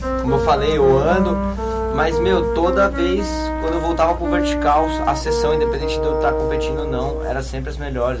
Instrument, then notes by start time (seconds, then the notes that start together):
bassoon
0.01 C4
0.26 A#3
0.51 G#3
0.79 F3
1.05 G3
1.56 A3
2.09 A#3
2.64 C4
2.90 C#4
3.16 D#4
4.22 D4
4.75 D#4
5.23 A#3
5.78 D#3